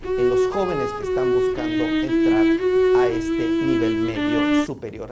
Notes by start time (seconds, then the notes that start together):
0.04 F#4
0.52 G#4
1.02 F#4
1.57 D#4
2.07 E4
2.59 F#4
3.10 E4
4.15 D4